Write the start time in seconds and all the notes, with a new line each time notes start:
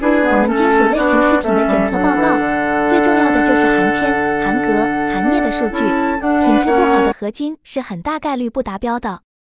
0.00 D4 E4 G#4 B4
0.22 B3
0.46 A3 C#4 A4
0.94 B3 D4 F#4 D5
1.42 A3 C#4 A4 E5
1.67 G3
1.90 F#3 D4 F#5
2.14 E3
2.38 D3
5.21 D4
5.70 C#4 E4 A5
6.19 D4 F#5
6.41 B4
6.64 A#3 C#4 C#5